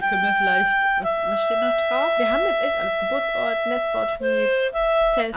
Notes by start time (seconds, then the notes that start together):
0.00 G5
1.03 E5
4.20 C5
4.72 E5